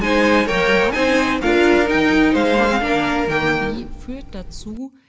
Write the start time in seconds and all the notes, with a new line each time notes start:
0.00 G#3 D#4 C5 G#5
0.46 A#3 A#4 C#5 G5
0.91 C4 D#4 C5 G#5
1.41 D4 F4 A#4 F5
1.85 D#4 G5
2.32 G#3 C5 F5
2.58 D4
2.68 C4
2.80 A#3 D4 A#4
3.27 D#3 A#3 G5